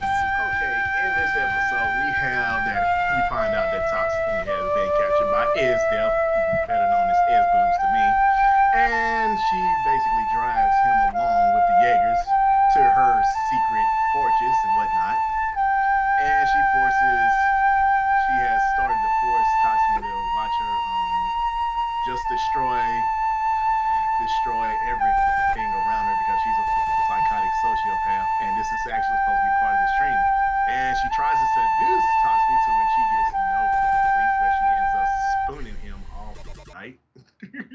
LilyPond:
\new Staff \with { instrumentName = "flute" } { \time 4/4 \tempo 4 = 54 g''2~ g''8 f''8 e''4 | d''4 e''4 f''4 g''4 | a''4. g''8 f''4 g''4 | a''2 g''2~ |
g''4 a''4 ais''2 | a''2~ a''8 g''8 a''4~ | a''2 g''2 | a''2 g''2 | }